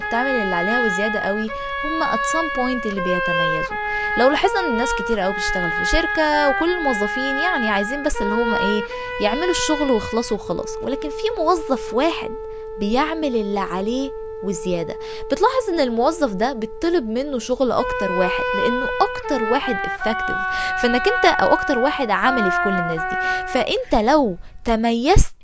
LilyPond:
\new Staff \with { instrumentName = "oboe" } { \time 4/4 \tempo 4 = 81 gis'2 cis''2 | c''4 gis'4 ais'4 gis'4~ | gis'8 g'8 gis'2 ais'4 | b'2 a'2~ |
a'1~ | a'1 | b'2 a'8 g'8 fis'4~ | fis'2 f'4 fis'4 | }